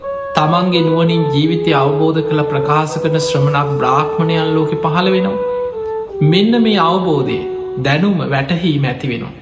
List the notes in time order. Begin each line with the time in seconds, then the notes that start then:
0.00 C#5
0.71 B4
1.06 A4
1.43 G#4
2.13 A4
2.88 B4
3.58 A4
5.01 B4
5.72 A4
6.08 G4
6.44 F#4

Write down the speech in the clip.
තමන්ගේ නුවනින් ජීවිතය අවබෝධ කළ ප්‍රකාශ කරන ශ්‍රමණක් බ්‍රාහ්මණයන් ලෝකෙ පහළ වෙනවා. මෙන්න මේ අවබෝධය දැනුම වැටහීම ඇති වෙනවා.